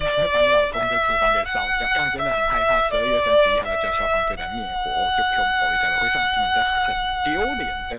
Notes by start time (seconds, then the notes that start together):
0.00 D5
0.73 E5
1.45 F#5
2.18 E5
2.90 D5
3.64 E5
4.36 F#5